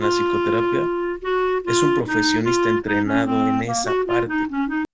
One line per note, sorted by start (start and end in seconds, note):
0.00 1.20 F4
1.21 1.62 F#4
1.63 2.04 F4
2.05 2.41 D#4
2.41 2.82 F4
2.84 3.04 D#4
3.05 3.24 C#4
3.24 3.64 C4
3.65 3.84 A#3
3.84 4.04 F#4
4.06 4.26 F4
4.26 4.46 D#4
4.49 4.67 C#4
4.67 4.85 D#4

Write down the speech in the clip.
la psicoterapia es un profesionista entrenado en esa parte.